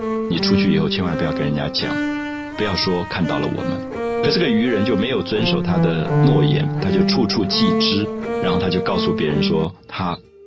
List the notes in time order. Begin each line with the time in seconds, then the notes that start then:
0.00 A3
0.37 G3
1.08 C4
1.81 D4
2.52 D#4
3.22 D4
3.56 C4
3.94 A#3
4.65 C4
5.39 F3
5.71 E3
6.08 D3
6.80 G3
7.51 A3
8.24 A#3
8.92 A3
9.32 G3